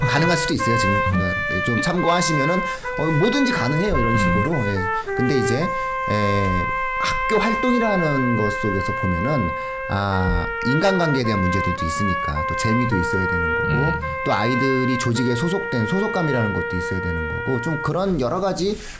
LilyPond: \new Staff \with { instrumentName = "trumpet" } { \time 4/4 \tempo 4 = 107 b'4 c''4 d''4. c''8~ | c''4 b'2 c''4 | b'8 a'8 g'4 c''2~ | c''1~ |
c''2 ais'2 | c''4 cis''4 c''4 ais'4~ | ais'4 c''2 ais'4~ | ais'1 | }